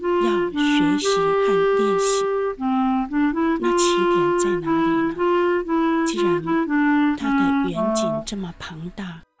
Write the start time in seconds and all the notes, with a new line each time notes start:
0.00 F4
0.52 D4
1.01 G4
2.56 C4
3.09 D4
3.33 E4
3.59 F4
4.62 E4
5.15 F4
5.64 E4
6.14 F4
6.43 E4
6.66 D4
7.19 C#4
7.72 A3